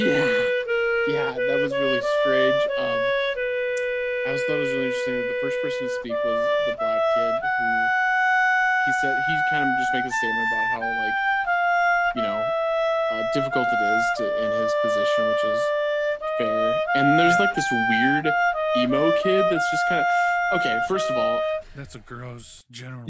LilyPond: \new Staff \with { instrumentName = "clarinet" } { \time 4/4 \tempo 4 = 89 b'4 ais'4 b'8 cis''8 d''4 | cis''4 b'2.~ | b'4 d''4 e''4 fis''4~ | fis''2. a''4 |
g''4 f''4 e''2 | f''4 d''2. | dis''4 f''4 g''4 f''8 dis''8 | d''8 dis''8 f''2 dis''4 | }